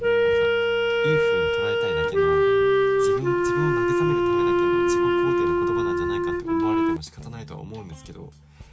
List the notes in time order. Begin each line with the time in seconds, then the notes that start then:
0.00 A#4
2.12 G4
3.21 F4
6.43 E4